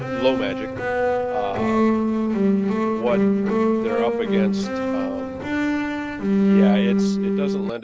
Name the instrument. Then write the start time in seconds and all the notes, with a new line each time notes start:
double bass
0.00 C4
0.78 B3
1.57 A3
2.33 G3
2.69 A3
3.09 G3
3.49 A3
3.86 A#3
4.25 G3
4.63 C4
5.43 D4
6.19 G3